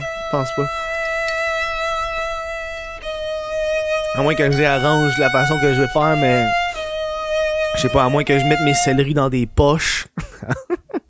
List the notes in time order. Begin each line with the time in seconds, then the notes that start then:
0.00 E5
3.02 D#5
4.50 F#5
6.00 F5
6.74 D#5
8.26 F5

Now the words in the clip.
Je pense pas. À moins que je réarrange la façon que je vais faire, mais. Je sais pas, à moins que je mette mes céleris dans des poches.